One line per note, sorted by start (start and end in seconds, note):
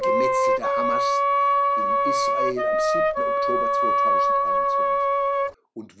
0.00 0.59 C5
0.60 2.53 C#5
2.55 3.13 D#5
3.13 5.51 C#5